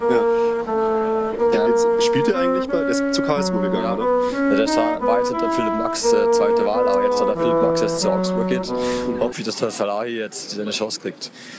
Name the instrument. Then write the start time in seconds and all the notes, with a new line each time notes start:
bassoon
0.00 A#3
0.66 A3
1.38 A#3
2.32 C4
2.67 C#4
3.35 F#3
3.98 B3
4.31 C#4
4.65 D#4
4.99 B3
5.32 E4
6.02 A#3
6.72 B3
7.34 E3
8.00 F#3
8.65 B2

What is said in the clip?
Ja. Ja. Jetzt, spielt er eigentlich bei, der ist zu Karlsruhe gegangen, ja. oder? Ja, das war jetzt hinter Philipp Max äh, zweite Wahl, aber jetzt, ah, da okay. Philipp Max jetzt zu Augsburg geht, mhm. hoffe ich, dass der Salahi jetzt seine Chance kriegt.